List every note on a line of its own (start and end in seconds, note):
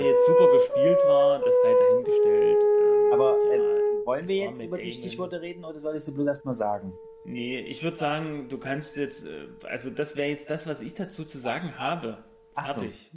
0.00 0.68 B4
0.69 1.38 C#5
1.39 2.03 B4
2.03 4.08 G#4
4.08 12.94 A4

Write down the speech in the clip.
er jetzt super gespielt war, das sei dahingestellt. Ähm, Aber ja, äh, wollen wir jetzt über die. Stichworte reden oder soll ich sie bloß erst mal sagen? Nee, ich würde sagen, du kannst jetzt, äh, also das wäre jetzt das, was ich dazu zu sagen habe. Ach so. Fertig.